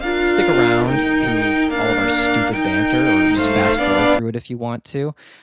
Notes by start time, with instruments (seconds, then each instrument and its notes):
0.00 cello D4, viola F4, violin A#4 F5
0.86 cello D#4, viola D#4, violin G5
1.69 viola A#3, cello D4, violin F5
2.52 viola D#4, cello D#4, violin G5
3.35 cello A3, violin C5 F5
3.77 cello B3, viola D4, violin D5